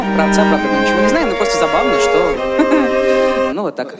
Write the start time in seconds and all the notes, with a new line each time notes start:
0.00 G3 D#4 A#4 G5
0.57 G#3 C5
1.16 A#3 A#4 C#5 F5
1.76 G#4
2.35 C4 G4 C5 D#5